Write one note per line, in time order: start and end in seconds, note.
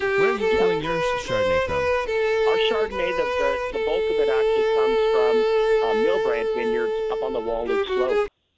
0.00 0.39 G4
0.39 0.81 A4
0.83 1.24 B4
1.26 1.67 C5
1.67 2.06 B4
2.06 2.89 A4
2.90 3.71 B4
3.71 7.65 A4
7.65 7.86 G4
7.88 8.08 F#4
8.08 8.28 G#4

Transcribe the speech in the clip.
Where are you yep. pulling your Chardonnay from? Our Chardonnay, the, the, the bulk of it actually comes from uh, Milbrandt Vineyards up on the Wahluke Slope.